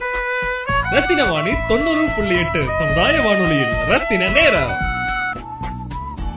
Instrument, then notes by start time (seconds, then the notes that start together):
trumpet
0.00 B4
0.66 C#5
0.83 F#5
1.35 E5
2.66 D#5
3.98 E5
4.68 F#5